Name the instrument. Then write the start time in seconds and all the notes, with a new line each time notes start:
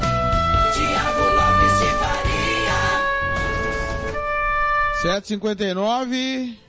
oboe
0.00 E5
1.03 D5
2.05 C#5
4.12 D5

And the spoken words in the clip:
Tiago Lopes de Faria. 7h59,